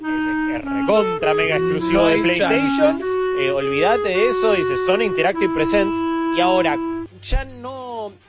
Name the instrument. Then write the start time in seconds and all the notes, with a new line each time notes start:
clarinet
0.00 D#4
0.62 C#4
0.92 A4
1.20 G#4
1.49 F#4
1.77 E4
2.40 C#4
2.98 F#4
3.56 G#4
4.11 F#4
5.32 E4